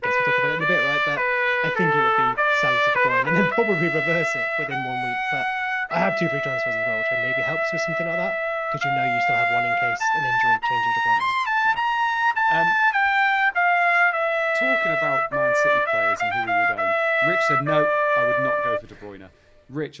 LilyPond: \new Staff \with { instrumentName = "trumpet" } { \time 4/4 \tempo 4 = 102 b'4 d''4 b'4 a'4 | d''4 b'16 c''16 b'8 e''2 | fis''2 e''2~ | e''2. f''4~ |
f''4 a''4 ais''4 c'''8 a''8 | ais''4 a''4 g''4 f''4 | e''2 d''4 e''8 f''16 g''16 | f''8 e''4. d''2 | }